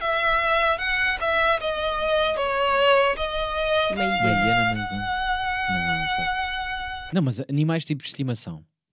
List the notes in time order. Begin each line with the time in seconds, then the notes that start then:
0.00 E5
0.78 F#5
1.20 E5
1.60 D#5
2.36 C#5
3.16 D#5
3.96 F5
4.75 F#5